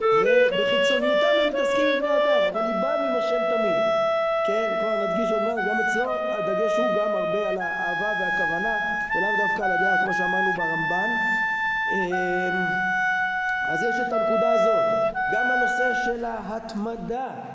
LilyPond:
\new Staff \with { instrumentName = "clarinet" } { \time 4/4 \tempo 4 = 119 a'8 b'8 cis''4 d''4 cis''4 | d''4 e''2.~ | e''2. fis''4 | dis''2. gis''4~ |
gis''2 a''4 fis''4 | gis''4 a''2. | fis''1 | e''2 fis''2 | }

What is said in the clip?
ובחיצוניותם הם מתעסקים עם בני אדם אבל ליבם עם השם תמיד. כן כבר נדגיש עוד מעט גם אצלו הדגש הוא גם הרבה על האהבה והכוונה ולאו דווקא על הדעה כמו שאמרנו ברמב"ן. אמ, אז יש את הנקודה הזאת. גם הנושא של ההתמדה